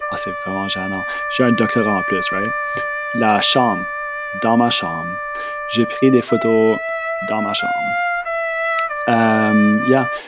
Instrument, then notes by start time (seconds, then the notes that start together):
trumpet
0.00 D5
6.27 E5
7.58 F5
8.24 E5
8.88 D5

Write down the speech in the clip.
Ah, c'est vraiment gênant. J'ai un doctorat en plus, right? La chambre, dans ma chambre. J'ai pris des photos dans ma chambre. Um, yeah,